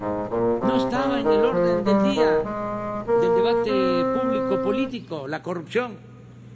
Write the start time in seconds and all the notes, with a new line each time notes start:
0.00 G#2
0.30 A#2
0.60 C3
0.93 C#3
1.23 D#3
1.51 F3
1.85 G3
2.14 D#3
2.43 G#3
3.06 A#3
3.67 C4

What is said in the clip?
No estaba en el orden del día del debate público político, la corrupción.